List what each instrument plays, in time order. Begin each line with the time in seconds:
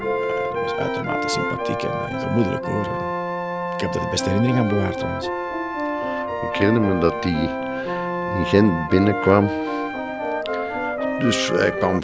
0.00 tuba A3, trombone F4, horn C5, trumpet F5
0.52 tuba A#3, horn A#4, trumpet G5
0.78 tuba C4, trombone E4
1.03 tuba D4, trombone F4, horn A4, trumpet F5
1.36 tuba C4
1.57 tuba A#3, horn D5, trumpet G5
2.09 tuba C4, trombone E4, horn C5
2.61 tuba F3, trombone F4, trumpet A5
4.17 tuba C4, trombone E4, trumpet G5
4.44 tuba D4, trombone F4
4.69 tuba E4, trombone G4
4.94 tuba C4, trombone E4
5.21 tuba F4, trombone F4, trumpet A5
5.51 tuba E4
5.74 tuba D4, horn D5
6.02 tuba C4
6.27 tuba A#3, trumpet A#5
6.51 tuba C4, trumpet A5
6.81 tuba A#3, trumpet G5
7.32 tuba C4, trombone E4, horn C5
7.83 tuba F3, trombone F4, trumpet A5
8.88 tuba D4, horn A#4, trumpet F5
9.40 tuba D#4, trombone D#4, trumpet G5
9.65 tuba D4, trombone F4
9.92 tuba C4, trombone D#4, horn D#5
10.17 tuba A#3, trombone D4
10.45 tuba A3, trombone C4, trumpet F5
10.68 tuba B3, trombone D4, horn D5
10.97 tuba C4, trombone D#4, trumpet D#5
11.23 trombone G4, horn C5
11.47 tuba F3, trombone G#4, trumpet D5
11.73 tuba G3, trombone G4, horn B4
11.92 trombone F4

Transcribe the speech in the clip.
dat was uitermate sympathiek en, en gemoedelijk hoor. Ik heb daar de beste herinnering aan bewaard trouwens. Ik herinner me dat die in Gent binnenkwam. Dus hij kwam